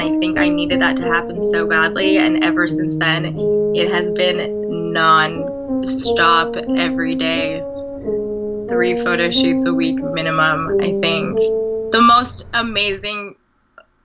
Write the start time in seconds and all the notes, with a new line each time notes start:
0.00 D#4
0.36 D4
0.70 C4
1.02 A#3
1.35 G#3
2.01 D#4
2.67 D#3
3.36 G#3
5.35 C#4
5.67 C4
6.04 A#3
6.66 C4
7.34 C#4
8.05 G#3
8.68 A#3
9.34 C4
9.99 C#4
10.67 G3
11.32 A3